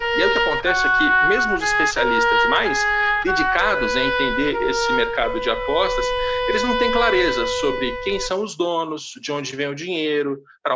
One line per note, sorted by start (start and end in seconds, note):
0.00 0.63 A#4
0.63 1.60 F#4
1.60 1.92 G#4
1.96 2.61 A#4
2.62 3.25 G#4
3.25 3.58 F#4
3.58 4.53 B4
4.53 5.18 A#4
5.22 8.30 B4